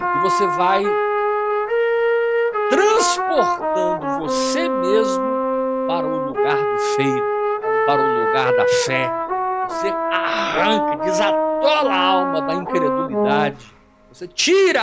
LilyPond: \new Staff \with { instrumentName = "trombone" } { \time 4/4 \tempo 4 = 142 f'2 gis'2 | ais'2 gis'4 f'8 fis'8 | f'8 dis'4 cis'8 c'2~ | c'2. gis'4~ |
gis'2 a'2 | b'4 e'4 fis'4 e'4~ | e'4 d'4 dis'2 | cis'2 c'4 gis4 | }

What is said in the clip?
e você vai transportando você mesmo para o lugar do feito, para o lugar da fé. Você arranca, desatola a alma da incredulidade, você tira